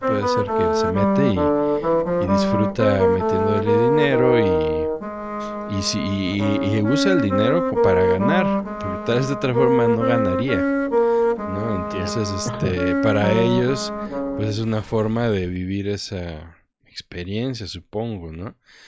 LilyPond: \new Staff \with { instrumentName = "bassoon" } { \time 4/4 \tempo 4 = 132 c'8 b8 a4 g4 d4 | e8 f8 g4 c'8 ais8 a4 | ais4 dis2 gis4~ | gis2 cis4 cis'4 |
c'4 ais4 g4 gis4~ | gis4 ais4 c'4 cis'4 | ais4 gis2. | cis'4 fis4 gis4 cis4 | }